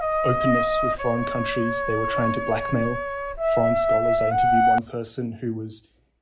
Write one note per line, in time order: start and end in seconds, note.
0.00 0.95 D#5
0.97 3.35 C#5
3.36 4.31 E5
4.31 4.78 F#5